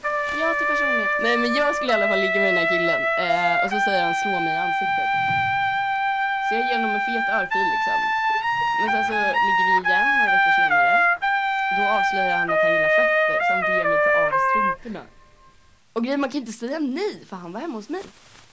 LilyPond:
\new Staff \with { instrumentName = "trumpet" } { \time 4/4 \tempo 4 = 130 d''1 | e''2. f''4 | g''1~ | g''1~ |
g''16 a''2 ais''4 g''8 gis''16~ | gis''16 ais''4 gis''4 g''4 f''8.~ | f''16 g''2~ g''8. dis''4~ | dis''4 f''8 dis''8 d''4 c''4 | }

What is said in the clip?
Ja, till personlighet. Nej, men jag skulle i alla fall ligga med den här killen. Eh, och så säger han slå mig i ansiktet. Så jag ger honom en fet örfil liksom. Riktigt? Men sen så ligger vi igen några veckor senare. Då avslöjar han att han gillar fötter så han ber mig ta av strumporna. Och grejen man kan inte säga nej för han var hemma hos mig.